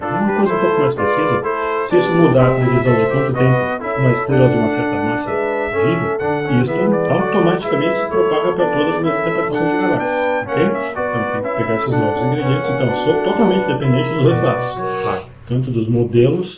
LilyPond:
<<
  \new Staff \with { instrumentName = "trumpet" } { \time 4/4 \tempo 4 = 126 a'8 b'8 c''4 d''4 c''4 | d''4 e''2 dis''4 | e''4 fis''2 e''4~ | e''4 fis''4 e''8 d''4. |
e''4 cis''4 d''4 e''4 | fis''4 g''4 fis''8 e''8 d''4 | e''4 fis''2.~ | fis''4 e''4 d''4 cis''4 | }
  \new Staff \with { instrumentName = "horn" } { \time 4/4 f'8 g'8 a'4 b'4 a'4 | g'2 c''4 b'4 | a'2. b'4 | a'2 gis'4 a'4 |
b'4 a'4. gis'8 a'4~ | a'4 b'4 cis''4 b'4~ | b'8 a'4. cis''4 fis'4 | b'4 ais'4 b'4 ais'4 | }
  \new Staff \with { instrumentName = "trombone" } { \time 4/4 d'4 e'4 f'4 e'4 | d'4 c'8 e'8 a'8 g'8 fis'4 | e'4 d'2. | cis'4 d'8 cis'8 b4 fis'4 |
e'2 d'4 e'4 | d'2 cis'4 fis'4 | e'4 d'4 cis'4 d'4~ | d'4 e'4 fis'2 | }
  \new Staff \with { instrumentName = "tuba" } { \time 4/4 d'4 a4 gis4 a4 | b4 c'4 a4 b4 | cis'4 d'2 gis4 | a4 d4 e4 fis4 |
gis4 a4 b4 cis'4 | d'4 b4 ais4 b4 | cis'4 d'8 cis'8 b8 ais8 b8 a8 | g8 fis8 cis4 b,4 fis4 | }
>>